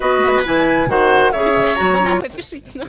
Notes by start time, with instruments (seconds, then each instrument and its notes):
0.00 bassoon B3, clarinet F#4, oboe B4, flute D#5
0.44 bassoon E3, clarinet E4, flute G#5
0.87 bassoon D#3, clarinet F#4, oboe C5, flute F#5
1.31 bassoon C#3, clarinet G#4, oboe C#5, flute E5
1.75 bassoon F#3, clarinet F#4, flute A#5
2.02 clarinet F4